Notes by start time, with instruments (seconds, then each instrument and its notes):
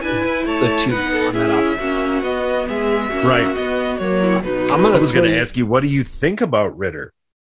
0.00 cello D4, viola E4, violin B4 G#5
0.25 cello E4
0.45 cello A3, violin C#5 A5
0.89 cello B3, viola D#4, violin B4 F#5
1.12 violin A4
1.33 cello C#4, viola E4, violin G#4 E5
1.78 cello A#3, viola C#4, violin F#4
2.21 cello B3, viola B3, violin D#5
2.67 cello G#3, violin G#4 E5
3.09 cello A#3, viola C#4, violin F#4
3.54 viola B3, cello B3, violin D#5
3.98 cello F#3, viola A#3, violin C#5
4.20 violin E4
4.41 cello B2, viola F#3, violin D#4 B4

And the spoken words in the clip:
is the two on that offense. Right. I, am gonna. I was going to ask you, what do you think about Ridder?